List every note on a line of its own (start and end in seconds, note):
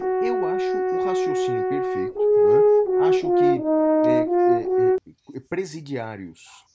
0.00 2.13 F#4
2.15 2.85 G#4
2.85 3.21 F#4
3.23 3.56 F4
3.56 4.26 D#4
4.26 4.61 F4
4.64 4.98 F#4